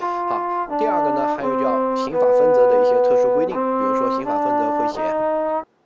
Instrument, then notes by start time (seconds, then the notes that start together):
trombone
0.00 F4
0.69 D4
1.41 C4
2.10 B3
3.53 C4
4.24 D4
4.95 D#4